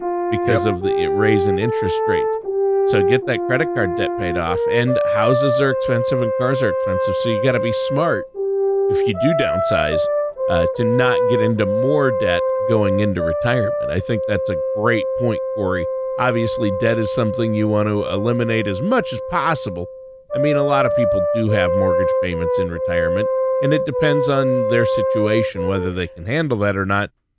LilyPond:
\new Staff \with { instrumentName = "horn" } { \time 4/4 \tempo 4 = 74 f'4 g'4 a'4 g'4 | f'4. ais'8 d''4 c''4~ | c''2~ c''16 g'4 e''8.~ | e''16 d''8 c''8 b'4 c''4.~ c''16~ |
c''16 d''4 c''2~ c''8.~ | c''1~ | c''4 d''4. c''4 b'8 | c''4. b'8 c''4. b'16 a'16 | }